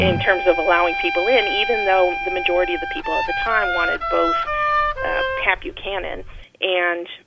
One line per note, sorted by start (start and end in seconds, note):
0.00 3.02 G5
3.03 3.27 A5
3.27 3.49 G5
3.49 3.98 F5
4.00 4.46 E5
4.46 4.94 D5
4.95 5.44 C5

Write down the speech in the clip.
in terms of allowing people in, even though the majority of the people at the time wanted both uh, Pat Buchanan and